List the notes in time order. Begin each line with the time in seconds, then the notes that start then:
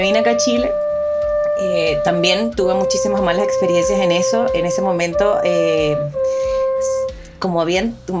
0.00 D5
2.57 C5
5.11 D5
6.13 C5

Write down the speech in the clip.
vine acá a Chile, eh, también tuve muchísimas malas experiencias en eso. En ese momento, eh, como bien